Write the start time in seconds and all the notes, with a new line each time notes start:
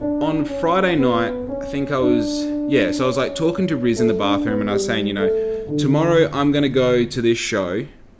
0.00 D4
0.47 C#4
0.98 B3
1.47 C#4
2.00 D4
2.97 C#4
3.96 A3
4.21 D4
4.46 B3
4.69 G3
5.18 A3
5.68 D3